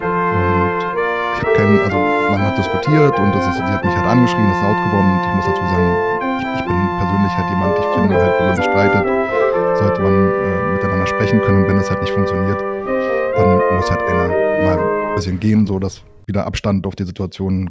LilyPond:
<<
  \new Staff \with { instrumentName = "trumpet" } { \time 4/4 \tempo 4 = 126 c''2 d''4 e''4 | f''4 g''4 f''8 g''4. | a''1~ | a''4 g''4 a''2~ |
a''4 g''4 f''4 e''4 | d''1~ | d''2. dis''4 | f''8 dis''8 d''4 dis''4 c''4 | }
  \new Staff \with { instrumentName = "horn" } { \time 4/4 a'2 ais'2 | a'4 c''2.~ | c''1~ | c''1 |
d''4 c''4 g'4. c''8~ | c''4 b'2.~ | b'2. c''4~ | c''4 ais'2~ ais'8 gis'8 | }
  \new Staff \with { instrumentName = "trombone" } { \time 4/4 f'2. g'4 | f'4 e'4 f'4. e'8 | f'1~ | f'4. e'8 f'2~ |
f'4 e'4 d'4 e'8 f'16 g'16 | a'4 g'2.~ | g'1 | f'2 dis'2 | }
  \new Staff \with { instrumentName = "tuba" } { \time 4/4 f2 ais4 a8 g8 | d'4 c'8 ais8 a8 ais8 c'4 | f2.~ f8 g8 | a4 c'4 f2 |
gis4 a4 b4 c'8 a8 | f4 g2.~ | g2. c'8 ais8 | a4 ais8 gis8 g8 dis8 gis4 | }
>>